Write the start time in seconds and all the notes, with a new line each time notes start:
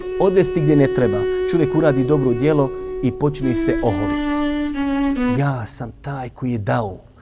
0.00 F#4
3.42 E4
3.87 D4
4.74 C#4
5.16 B3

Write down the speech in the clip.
odvesti gdje ne treba. Čovjek uradi dobro dijelo i počne se oholiti. Ja sam taj koji je dao.